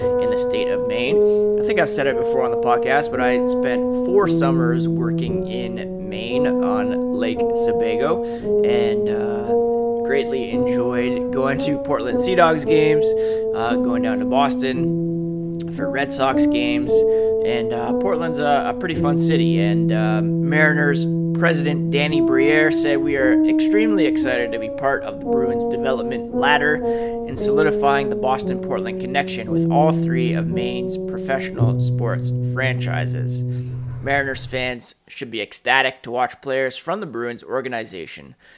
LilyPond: \new Staff \with { instrumentName = "tuba" } { \time 4/4 \tempo 4 = 57 b4 gis4 ais4 b4 | e4 fis4 b4 ais4 | gis4 ais4 b4 cis'8 b8 | a4 b4 e4 cis'8 d'8 |
a4 b4 e2~ | e4 e'4 dis'4 cis'4 | ais4 b8 ais8 gis4 fis4 | e4 fis4 b,2 | }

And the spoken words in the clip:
in the state of Maine. I think I've said it before on the podcast, but I spent four summers working in Maine on Lake Sebago, and uh, greatly enjoyed going to Portland Sea Dogs games, uh, going down to Boston for Red Sox games. And uh, Portland's a, a, pretty fun city, and uh, Mariners President Danny Briere said, We are extremely excited to be part of the Bruins development ladder in solidifying the Boston Portland connection with all three of Maine's professional sports franchises. Mariners fans should be ecstatic to watch players from the Bruins organization